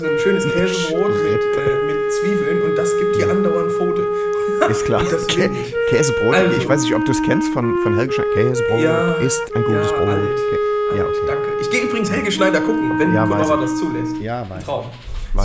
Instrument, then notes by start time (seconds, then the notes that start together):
clarinet
0.00 A#4
0.91 G#4
5.71 A#4
6.64 D#4
7.58 F4
8.05 G#4
8.51 A#4
9.49 G#4
12.34 D#4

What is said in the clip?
so ein schönes Käsebrot mit, äh, mit Zwiebeln und das gibt hier andauernd Pfote. Ist klar. Und das will Kä ich. Käsebrot, Also. ich weiß nicht, ob du es kennst von, von Helge Schneider. Käsebrot ist ein gutes ja, Brot. Alt, Okay. alt, Ja, okay. danke. Ich gehe übrigens Helge Schneider gucken, wenn Ja, ja, ich. das zulässt. Ja, weiß. Traum. Weiß